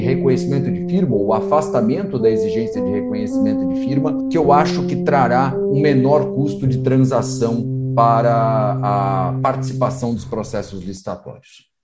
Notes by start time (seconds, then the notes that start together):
0.00 F3
1.07 G3
2.18 A3
2.74 B3
3.29 C4
4.42 F3
5.50 G3
6.64 C3